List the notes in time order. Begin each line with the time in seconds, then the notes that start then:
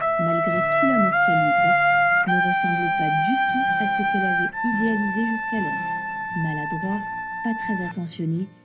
0.00 E5
1.12 F5
2.26 G5
4.52 A5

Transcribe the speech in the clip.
malgré tout l'amour qu'elle lui porte, ne ressemble pas du tout à ce qu'elle avait idéalisé jusqu'alors. Maladroit, pas très attentionné,